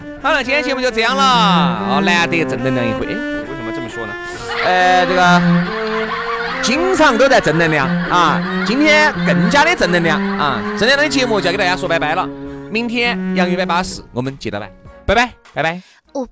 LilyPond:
\new Staff \with { instrumentName = "cello" } { \time 4/4 \tempo 4 = 138 d'8 cis'8 b4 a8 g8 f4 | g4 c4 c'4 d'4 | e'4 f'4 ais4 c'4 | f4 a4 ais4 c'4 |
cis'4 ais4 f8 dis8 f8 fis8 | gis4 f4 ais8 gis8 g4 | gis4 cis2.~ | cis2 fis2 | }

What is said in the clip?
好了，今天节目就这样了哦，难得正能量一回。哎，我为什么这么说呢？呃，这个经常都在正能量啊，今天更加的正能量啊！正能量的节目就要给大家说拜拜了，明天洋芋摆巴士，我们接着来，拜拜，拜拜。